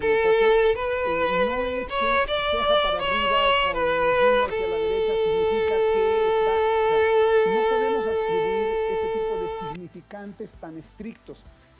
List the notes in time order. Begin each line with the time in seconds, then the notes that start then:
0.01 A4
0.75 B4
1.89 C#5
2.27 D5
2.99 C#5
3.73 B4
4.50 A4